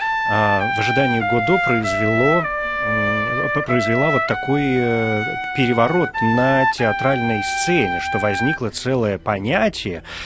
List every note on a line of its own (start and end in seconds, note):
0.00 0.60 A5
0.60 1.20 G5
1.20 1.81 F5
1.83 2.43 E5
2.43 3.65 D5
3.68 4.27 E5
4.27 6.11 F#5
6.13 6.74 A5
6.77 8.61 G5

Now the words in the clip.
э, в ожидании Годо произвело произвела вот такой э, переворот на театральной сцене, что возникло целое понятие,